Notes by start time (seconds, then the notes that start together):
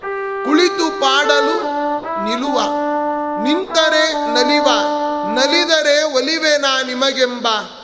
0.02 G4
1.22 A4
1.61 D4
2.03 E4
2.42 D4
3.70 E4
4.10 D4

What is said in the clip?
ಕುಳಿತು ಪಾಡಲು ನಿಲುವ. ನಿಂತರೆ ನಲಿವ, ನಲಿದರೆ ಒಲಿವೆನಾ ನಿಮಗೆಂಬ.